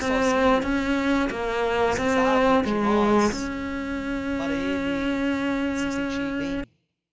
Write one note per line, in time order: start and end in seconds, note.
0.00 0.62 C4
0.62 1.29 C#4
1.30 1.96 A#3
1.97 2.64 C4
2.64 3.31 G#3
3.31 6.64 C#4